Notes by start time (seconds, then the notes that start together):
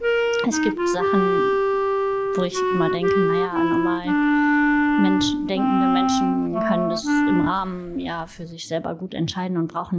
0.00 A#4
0.48 D#4
0.74 F4
0.98 G4
2.51 F#4
2.99 G4
3.50 E4
4.03 D4
5.52 C4
6.50 A3
7.02 D4